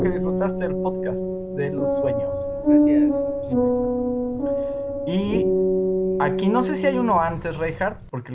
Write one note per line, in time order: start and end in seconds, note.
0.00 1.76 F#3
1.76 2.64 C#4
2.64 3.07 D4
3.07 3.51 C#4
3.51 4.39 B3
4.39 5.27 C#4
5.33 7.09 F#3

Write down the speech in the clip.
que disfrutaste el podcast de los sueños. Gracias. Sí. Y aquí no sé si hay uno antes, Reinhardt, porque